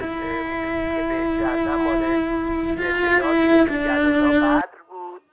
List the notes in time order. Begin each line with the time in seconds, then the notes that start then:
0.00 E4
2.77 F4
3.20 E4
3.69 D4